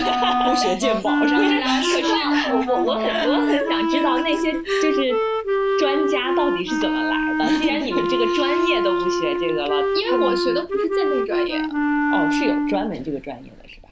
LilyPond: \new Staff \with { instrumentName = "clarinet" } { \time 4/4 \tempo 4 = 149 b2 a8 d'4. | c'8 f'8 e'8 d'8 c'8 b8 a4 | d'4 e'2~ e'8 g'8~ | g'8 a'4 g'2 f'8~ |
f'8 dis'2. f'8~ | f'1 | g'4 f'4. g'16 gis'16 g'4 | f'8 dis'8 d'2. | }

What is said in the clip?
不学鉴宝是吧 让大家失望了。我我我很我很想知道那些就是专家到底是怎么来的。既然你们这个专业都不学这个了，因为我学的不是鉴定专业啊，哦是有专门这个专业的是吧？